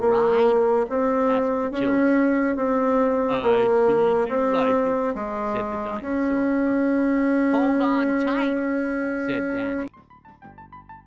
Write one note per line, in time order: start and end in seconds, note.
0.00 0.86 A#3
0.89 1.71 C4
1.71 2.56 C#4
2.56 3.41 C4
3.42 4.28 A#3
4.28 5.14 C4
5.15 6.00 G#3
6.01 9.86 C#4